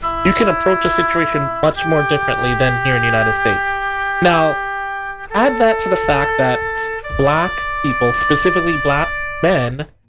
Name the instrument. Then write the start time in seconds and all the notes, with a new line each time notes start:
oboe
0.02 E4
1.74 G4
5.29 A4
7.03 D5